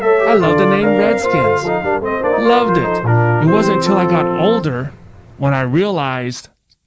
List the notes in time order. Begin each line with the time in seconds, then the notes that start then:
0.00 A3 A4 C#5 E5
0.19 G4
0.38 D3 F4 A4 D5
0.81 D4 A#4 D5 F5
1.02 C4
1.20 A#3 F4 C5
1.41 A3
1.61 F3 D#4 A4
1.83 G3 D4 A#4
2.00 A3 C4 C5 D#5
2.22 A#3 D4 D5
2.31 D#4
2.43 F4 A#4
2.66 F3 C5
2.82 D#4 A4
3.02 A#2 D4 F4 A#4
3.44 E3 C4 G4 C5
3.83 F3 F4 A4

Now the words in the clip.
I loved the name Redskins. Loved it. It wasn't until I got older when I realized